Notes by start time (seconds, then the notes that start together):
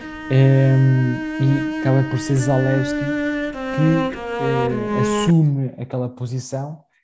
0.00 D#4
2.37 D4
3.53 C4
4.13 A#3
4.70 G#3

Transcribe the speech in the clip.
Em, e acaba por ser Zalewski que eh, assume aquela posição